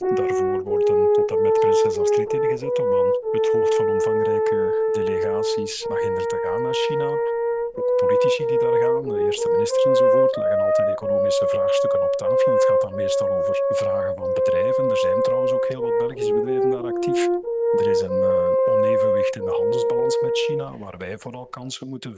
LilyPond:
\new Staff \with { instrumentName = "horn" } { \time 4/4 \tempo 4 = 93 fis'4 gis'4 a'4 gis'8 a'8 | b'4 a'2.~ | a'4 ais'2. | b'4 ais'4 gis'8 ais'8 c''4 |
dis''4 cis''2 c''4 | cis''2 c''2~ | c''8 ais'8 gis'8 g'8 f'4 ais'4 | c''2 ais'2 | }